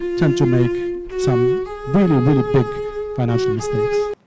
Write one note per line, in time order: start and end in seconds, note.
0.00 1.07 F4
1.10 1.65 F#4
1.65 3.28 G#4
3.28 3.56 F#4
3.59 4.14 G#4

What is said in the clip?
tend to make some really, really big financial mistakes.